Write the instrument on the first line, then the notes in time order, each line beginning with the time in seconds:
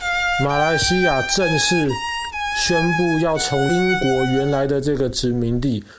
violin
0.00 F5
0.49 G5
1.39 G#5
1.88 A#5
2.32 G#5
3.34 F#5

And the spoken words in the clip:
马来西亚正式宣布要从英国原来的这个殖民地